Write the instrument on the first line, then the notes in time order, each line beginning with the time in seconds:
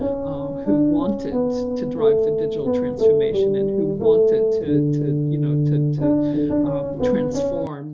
tuba
0.00 C#4
0.65 D4
0.98 C#4
1.32 B3
1.98 A3
2.65 B3
2.98 A3
3.32 G3
4.00 A3
4.64 D3
6.01 D4
6.33 D3
6.49 D4
6.64 C#4
6.99 B3
7.33 C#4